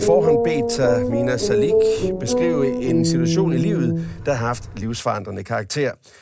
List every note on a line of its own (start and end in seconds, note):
0.00 0.23 G#3
0.23 0.81 A#3
0.82 1.09 B3
1.09 1.38 C#4
1.41 1.68 G#3
1.68 1.97 A3
2.00 2.27 F#3
2.27 2.85 B3
2.86 4.01 E3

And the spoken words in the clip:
forhånd bedt Mina Salik beskrive en situation i livet, der har haft livsforandrende karakter.